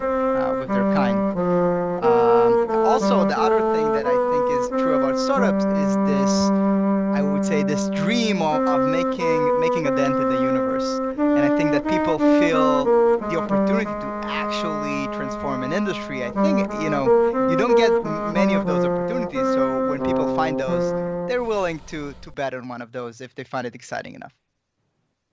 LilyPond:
\new Staff \with { instrumentName = "bassoon" } { \time 4/4 \tempo 4 = 90 c'4 g4 f4 ais4 | a8 g8 a4 b4 c'4 | g1~ | g8. c'4 b4 c'4~ c'16~ |
c'8. d'4 dis'8 d'8 c'8 ais8 gis16~ | gis16 g8 gis2.~ gis16~ | gis8 g8 gis8 ais8 c'8 ais8 gis8 g8 | f4 c'4 c4 f4 | }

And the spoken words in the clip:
uh, with their kind um, also the other thing that i think is true about startups is this i would say this dream of making making a dent in the universe. And i think that people feel the opportunity to actually transform an industry. I think you know hmm. you don't get many of those opportunities. So when people find those they're willing to to bet on one of those if they find it exciting enough